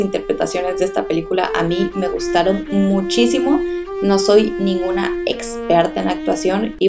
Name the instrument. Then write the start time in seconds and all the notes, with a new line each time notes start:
viola
0.00 G4
1.44 A4
1.67 F4
1.92 G4
2.17 F4
2.41 D#4
2.67 D4
2.89 F4
3.85 G4
4.35 F4
5.33 A#3
5.79 D#4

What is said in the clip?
interpretaciones de esta película a mí me gustaron muchísimo no soy ninguna experta en actuación y